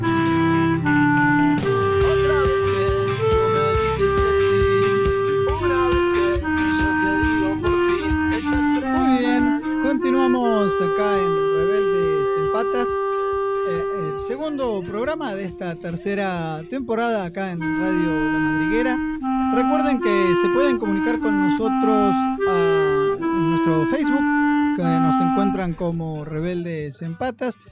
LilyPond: \new Staff \with { instrumentName = "clarinet" } { \time 4/4 \tempo 4 = 75 e'4 d'4 g'2 | a'4 g'2 f'4 | dis'4. f'8 dis'8 d'8 c'8 d'8 | dis'8 f'8 g'2.~ |
g'2 f'2~ | f'2 dis'2 | c'4 f'4 dis'8 d'8 c'4 | g'4 e'4 d'4 c'4 | }